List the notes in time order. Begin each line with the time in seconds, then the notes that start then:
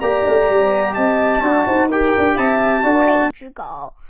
0.00 A#3 G4 D5 A#5
0.27 A3
0.49 G3
0.93 C4 D#5 A5
1.41 D4 F#4 D5
1.66 D#4 C5
1.88 G4 A#4 G5
2.17 D4
2.36 C4 E5 A5
2.83 D4 F#4 D5